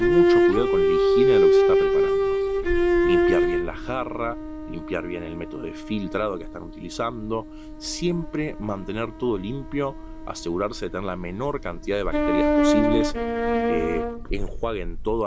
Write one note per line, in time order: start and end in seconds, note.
0.00 0.52 F4
0.52 2.63 G4
2.63 3.66 F4
3.66 12.08 D#4
12.11 13.13 D4
13.13 14.19 A#3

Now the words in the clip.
mucho cuidado con la higiene de lo que se está preparando. Limpiar bien la jarra, limpiar bien el método de filtrado que están utilizando, siempre mantener todo limpio, asegurarse de tener la menor cantidad de bacterias posibles, eh, enjuaguen todo